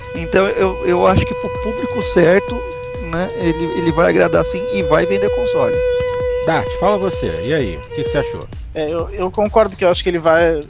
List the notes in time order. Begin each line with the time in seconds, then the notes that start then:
0.00 B4
3.19 A#4
4.19 B4
7.89 A#4